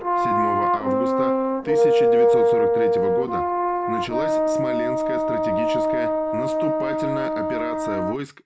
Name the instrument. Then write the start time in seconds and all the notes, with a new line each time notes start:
trombone
0.00 F4
0.80 C4
1.63 A#3
3.27 F4
4.08 D#4